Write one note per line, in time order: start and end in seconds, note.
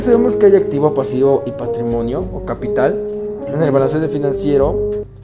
0.00 1.22 G#3
1.22 1.63 C#4
1.63 2.14 A#3
2.14 2.55 F#3
2.60 3.38 G#3
3.38 3.58 C#4
3.58 3.78 C4
3.81 4.00 A#3
4.00 4.20 G#3
4.20 4.62 G3
4.66 5.03 G#3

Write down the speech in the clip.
sabemos que hay activo, pasivo y patrimonio o capital en el balance financiero,